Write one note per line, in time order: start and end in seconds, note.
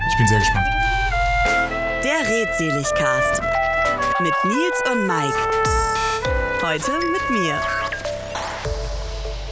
0.00 0.55 A5
0.55 1.11 G5
1.11 1.67 F5
1.70 2.83 E5
2.83 3.40 D5
3.40 3.97 E5
3.97 4.53 C#5
4.53 5.08 B4
5.08 6.21 A4
6.21 6.77 B4
6.82 7.95 C#5